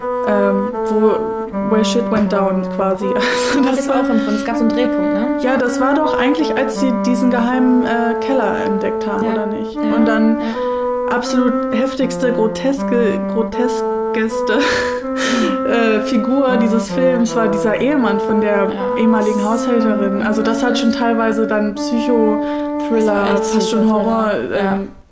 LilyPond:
\new Staff \with { instrumentName = "bassoon" } { \time 4/4 \tempo 4 = 80 b4 a4 g4 fis4 | b4 cis'4 d'4. cis'8 | b8 a8 g4 a2~ | a4 d'4 b4 c'4 |
f4 g4 a4 b4 | c'2 g8 f8 e4 | a4 b4 c'4 cis'4~ | cis'4 d'2 a4 | }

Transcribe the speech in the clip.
ähm, wo where shit went down quasi. Also das war auch empfunden. Es gab so einen Drehpunkt, ne? Ja, das war doch eigentlich, als sie diesen geheimen äh, Keller entdeckt haben, ja. oder nicht? Ja. Und dann ja. absolut heftigste, groteske, groteskeste äh, Figur dieses Films war dieser Ehemann von der ehemaligen Haushälterin. Also das hat schon teilweise dann Psychothriller, fast schon Horror. Ähm,